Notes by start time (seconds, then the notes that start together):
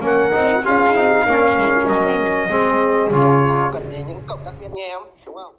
0.00 A#3 C#4 A#4 F#5
0.31 C4 D#4
0.63 C#4 F4 G#4 F5
0.94 C4 D#4
1.26 A#3 C#4 A#4
1.57 G#3
1.87 F#3 D#5
2.49 G#3 C4 G#4
3.10 C#3 F4 C#5